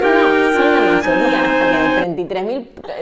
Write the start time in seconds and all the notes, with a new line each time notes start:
0.00 D#4 G4 A#4 G5
0.52 D4 F4
1.01 C4 D#4 C5 G#5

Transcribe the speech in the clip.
no, no, son la mayoría, porque de 33 mil